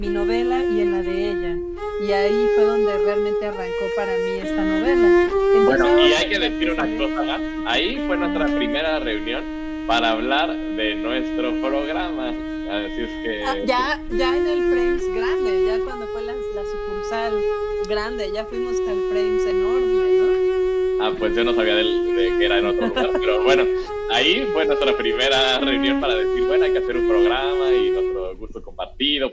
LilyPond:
\new Staff \with { instrumentName = "viola" } { \time 4/4 \tempo 4 = 68 f'2 gis'2 | ais'4 dis'8 f'8 g'8 f'8 dis'4~ | dis'4 d'4 dis'2~ | dis'1 |
f'4 fis'4 gis'2~ | gis'4 fis'2. | f'2 fis'4 gis'4~ | gis'4 cis'8 fis'4 f'8 fis'4 | }